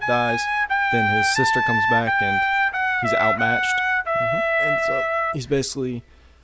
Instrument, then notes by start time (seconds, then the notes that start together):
trumpet
0.00 G#5
0.69 G5
1.35 A5
2.05 G5
2.72 F#5
3.04 E5
3.38 F#5
4.05 E5